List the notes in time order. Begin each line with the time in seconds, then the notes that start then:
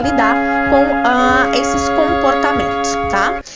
0.00 C#3 C#4 G#4 F5
1.16 C#4 G#4 C#5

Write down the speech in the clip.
lidar com uh, esses comportamentos, tá?